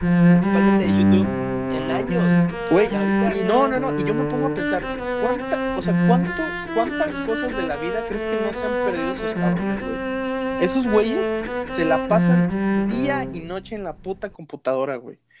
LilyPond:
\new Staff \with { instrumentName = "cello" } { \time 4/4 \tempo 4 = 144 f4 g4 g,4 c4~ | c4 f4 ais4 g4 | a4 d2 d'8 c'8 | b4 c'4 f4 f'4 |
e'8 d'8 cis'8 d'8 c'8 ais4 a8~ | a8 b4 c'8 a8 f8 g8 c'8~ | c'2 b8 a4 b8 | c'4 f4 g4 c4 | }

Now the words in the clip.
principalmente de YouTube, en años. Güey, y, ahorita... y no, no, no, y yo me pongo a pensar, ¿cuánta, o sea, cuánto, cuántas cosas de la vida crees que no se han perdido esos cabrones, güey? Esos güeyes se la pasan día y noche en la puta computadora, güey.